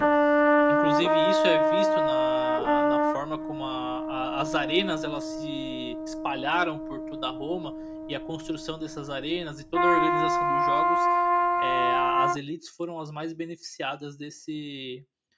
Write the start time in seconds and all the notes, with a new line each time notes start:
0.00 D4
1.03 D#4
2.65 D4
3.17 D#4
9.74 F4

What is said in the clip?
inclusive isso é visto na, na forma como a, a, as arenas elas se espalharam por toda Roma e a construção dessas arenas e toda a organização dos jogos, é, as elites foram as mais beneficiadas desse